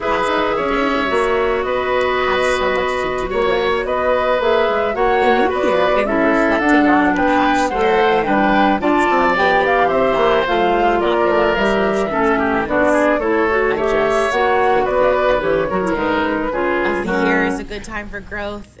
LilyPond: <<
  \new Staff \with { instrumentName = "flute" } { \time 4/4 \tempo 4 = 109 e''2. dis''4~ | dis''2 cis''4 dis''4 | e''4 fis''4 d''4 e''4 | fis''4 g''4 fis''4 g''4 |
a''4 g''8 f''8 e''4 f''4 | d''4 e''2 d''4 | cis''4 e''4 fis''4 d''4 | cis''4 b'2 ais'4 | }
  \new Staff \with { instrumentName = "oboe" } { \time 4/4 b'4 cis''2 b'4~ | b'2 cis''4 b'4~ | b'4 cis''4 b'4 a'4~ | a'4 b'4 c''4 b'4 |
d''2 c''2 | ais'2 a'8 g'8 fis'8 gis'8 | a'4 cis''2 b'4~ | b'8 ais'4. gis'4 fis'4 | }
  \new Staff \with { instrumentName = "clarinet" } { \time 4/4 gis'2 fis'2~ | fis'1 | gis'4 fis'2 e'4 | d'2 a'4 d'4 |
f'4 g'2 f'4~ | f'4 g'4 cis'4 d'4 | e'8 fis'8 g'4 fis'2 | g'8 fis'16 e'16 dis'4 f'4 cis'4 | }
  \new Staff \with { instrumentName = "bassoon" } { \time 4/4 e'8 dis'8 cis'4 ais4 b4~ | b2 ais4 b4 | ais8 gis8 ais4 b4 cis'4 | d'4 b4 a4 g4 |
d'8 c'8 b4 c'8 ais8 a4 | ais8 a8 g4 a4 b4 | a2 ais4 b4 | e8 fis8 gis4 cis4 fis4 | }
>>